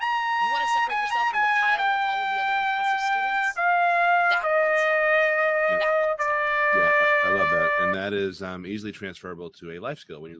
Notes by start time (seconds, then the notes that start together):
0.00 A#5
0.89 G#5
1.10 A#5
1.33 G#5
1.78 G5
3.56 F5
4.42 D#5
6.18 D5